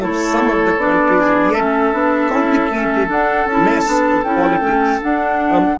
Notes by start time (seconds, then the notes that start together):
0.00 A3 E4 A4 C#5
0.76 B3 D4 D5
1.19 G#4
1.53 A3 C#4 A4 E5
1.92 B3 D4
2.30 C#4 E4
2.70 A3 C#4
3.07 D4 F#5
3.45 C#4 E4 A5
3.84 B3 D4
4.23 C#4 E4 G5
4.60 A3 C#4
5.01 D4 F#5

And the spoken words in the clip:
of some of the countries, and yet complicated mess of politics. Um,